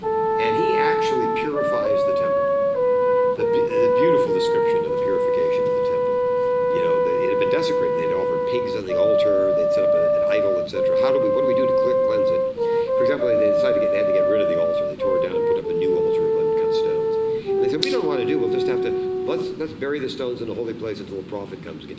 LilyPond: \new Staff \with { instrumentName = "horn" } { \time 4/4 \tempo 4 = 98 a'2~ a'8 d''8 cis''4~ | cis''8 b'4 ais'8 b'4 ais'4 | b'1~ | b'2~ b'8 d''4.~ |
d''4. c''2~ c''8~ | c''8 ais'8 c''8 d''2~ d''8~ | d''8 c''8 ais'8 a'2~ a'8~ | a'8 g'8 fis'2. | }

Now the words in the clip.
and he actually purifies the temple the, the beautiful description of the purification of the temple. You know, it had been desecrated. They'd offered pigs on the altar. They'd set up a, an idol, etc. How do we? What do we do to cleanse it? For example, they decided to get, they had to get rid of the altar. They tore it down and put up a new altar of uncut stones. And they said, "We don't want to do. We'll just have to let's let's bury the stones in the holy place until a prophet comes and can